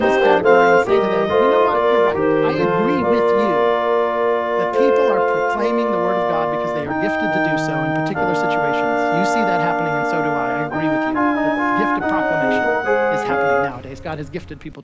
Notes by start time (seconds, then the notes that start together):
0.00 C4 D#4 G4 C5
0.18 A#3 D4
0.41 A3 C4 C5 F5
0.85 G3 G4 A#4 D#5
1.28 A3 F4 C5
1.71 A#3 A#4 D5
2.13 D#3 G4 C5
2.56 F3 F4 A4
2.97 A#3 A#4 D5
4.71 A3 C5
5.14 F5
5.55 A#3 A#4 D5
6.85 D#4 G5
7.28 D#3
8.13 A#3 D4 F5
10.69 D#4 G5
11.13 D4 F4 G#5
11.35 D#4
11.57 F4
11.98 D#4 F#5
12.20 C#4
12.40 C4 G#4
12.63 A#3 A#4
12.84 G#3 G#4 C5
13.28 C#4 C#5 F5